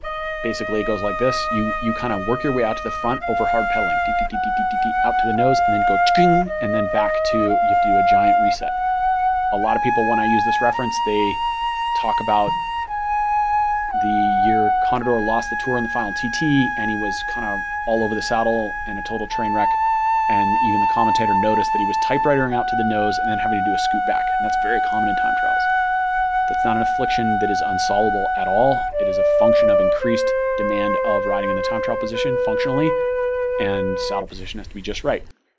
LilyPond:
\new Staff \with { instrumentName = "flute" } { \time 4/4 \tempo 4 = 56 dis''2. f''4 | fis''4 f''4 dis''4 f''4 | fis''4 gis''4 ais''2 | gis''4 fis''4 gis''2~ |
gis''2 a''2~ | a''4 fis''2.~ | fis''2. d''4 | c''2 b'2 | }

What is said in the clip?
basically it goes like this you you kind of work your way out to the front over hard pedaling out to the nose and then go and then back to you have to do a giant reset a lot of people when i use this reference they talk about the year Contador lost the tour in the final TT and he was kind of all over the saddle and a total train wreck. And even the commentator noticed that he was typewritering out to the nose and then having to do a scoot back. And that's very common in time trials. That's not an affliction that is unsolvable at all. It is a function of increased demand of riding in the time trial position functionally, and saddle position has to be just right.